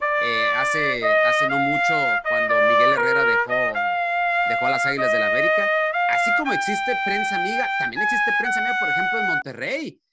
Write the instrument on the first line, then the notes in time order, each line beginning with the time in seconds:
trumpet
0.00 D5
1.01 D#5
1.49 F5
2.24 D#5
2.48 D5
2.97 A#4
3.48 D#5
3.74 F5
4.97 D#5
5.93 F5
6.44 G5
7.94 G#5
8.43 F#5